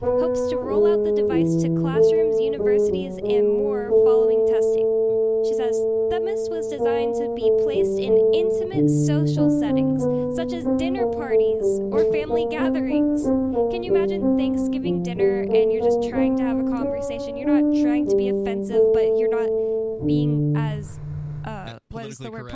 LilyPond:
\new Staff \with { instrumentName = "tuba" } { \time 4/4 \tempo 4 = 93 b4 gis4 e4 a4 | gis8 fis8 gis4 a2~ | a2~ a8 ais4 a8 | g8 a4 d4 d'8 c'8 b8~ |
b8 c'8 ais8 a8 g8 a8 ais8 c'8 | d'8 c'8 ais8 g8 c'4 f8 g8 | a8 ais8 c'4 cis'4 d'4 | g4 a2 d4 | }